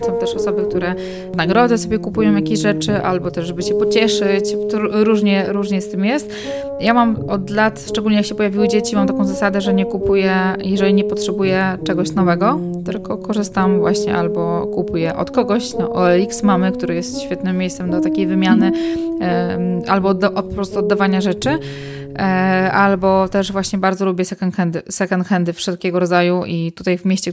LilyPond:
\new Staff \with { instrumentName = "tuba" } { \time 4/4 \tempo 4 = 84 ais8 gis8 fis4 f4 dis4 | cis4 gis2.~ | gis4 cis'4 cis4 gis4 | ais8 c'8 cis'8 ais8 g4 gis4 |
cis8 dis8 f4 fis4 gis4~ | gis4 cis'8 b8 ais4 b4 | cis'4 dis'4 e'4 ais4 | fis4 gis4 cis2 | }